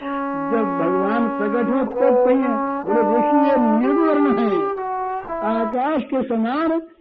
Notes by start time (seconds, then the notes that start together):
0.00 C#4
1.91 B3
2.38 C#4
2.87 D4
3.82 G4
4.76 F#4
5.28 E4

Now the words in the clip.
जब भगवान प्रकट हो, तब कहीं, बोले, देखिए, ये निर्वर्ण है। आकाश के समान,